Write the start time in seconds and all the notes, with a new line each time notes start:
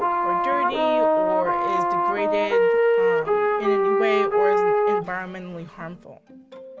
0.00 F4
0.73 D#4
1.45 F4
2.16 D#4
2.50 A#4
3.26 G#4
3.62 G4
4.31 G#4